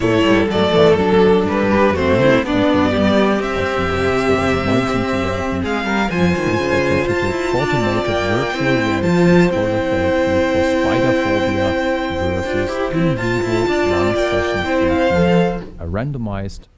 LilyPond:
<<
  \new Staff \with { instrumentName = "violin" } { \time 4/4 \tempo 4 = 123 cis''4 d''4 a'4 b'4 | c''4 d''2 e''4~ | e''2.~ e''8 f''8~ | f''8 gis''2 a''4.~ |
a''8 g''2 a''4 g''8~ | g''1~ | g''2. a''4~ | a''4 g''4. f''4. | }
  \new Staff \with { instrumentName = "violin" } { \time 4/4 a'2.~ a'8 g'8 | fis'8 e'8 d'4 g'2~ | g'2.~ g'8 gis'8 | ais'8 c''2. d''8~ |
d''4. c''2~ c''8~ | c''1~ | c''1 | d''2 c''2 | }
  \new Staff \with { instrumentName = "viola" } { \time 4/4 e'4 a4 d'2 | c'4 b2 c'4~ | c'1~ | c'8 f'2.~ f'8~ |
f'4. e'4 f'4 e'8~ | e'1~ | e'4. f'8 g'8 e'8 f'4~ | f'2 e'4 a'4 | }
  \new Staff \with { instrumentName = "cello" } { \time 4/4 a8 g8 fis8 e8 fis4 g4 | a4 b4 g4 c'4 | c2 c'4. gis8 | g8 f8 dis8 cis4 f'8 e'8 d'8 |
c'8 ais4 c'4 f4 c'8~ | c'1~ | c'4. d'8 e'8 c'8 f'8 e'8 | d'8 c'8 ais4 c'4 f4 | }
>>